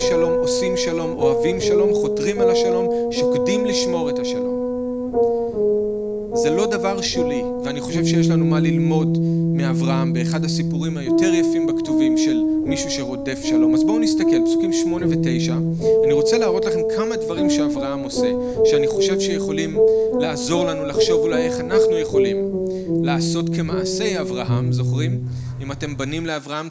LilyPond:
\new Staff \with { instrumentName = "tuba" } { \time 4/4 \tempo 4 = 76 b4. ais8 gis4 ais4 | b2~ b8 ais8 gis4 | ais4 b4 e2~ | e2 e'4 dis'4 |
cis'4 dis'4 e'4 e4 | a2 d'8 cis'8 b8 a8 | g4 a8 b8 cis'8 a8 b8 a8 | g8 fis8 e4 fis4 b,4 | }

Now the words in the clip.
שלום, עושים שלום, אוהבים שלום, חותרים על השלום, שוקדים לשמור את השלום. זה לא דבר שולי, ואני חושב שיש לנו מה ללמוד מאברהם באחד הסיפורים היותר יפים בכתובים של מישהו שרודף שלום. אז בואו נסתכל, פסוקים שמונה ותשע. אני רוצה להראות לכם כמה דברים שאברהם עושה, שאני חושב שיכולים לעזור לנו לחשוב אולי איך אנחנו יכולים לעשות כמעשי אברהם, זוכרים? אם אתם בנים לאברהם